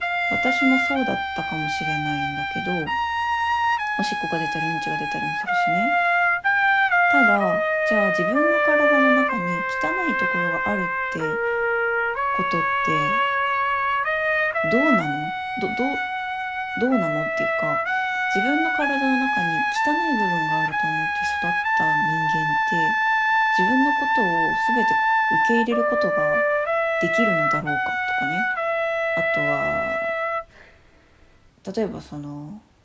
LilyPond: \new Staff \with { instrumentName = "trumpet" } { \time 4/4 \tempo 4 = 63 f''4 g''2 ais''4 | gis''4.~ gis''16 f''4 g''8 f''8 dis''16~ | dis''8. d''4 c''2 ais'16~ | ais'8. cis''2 dis''8 e''8 fis''16~ |
fis''4.~ fis''16 e''4 fis''4 gis''16~ | gis''8. a''4 gis''4 a''4~ a''16~ | a''2. d''4 | e''4 fis''4 e''2 | }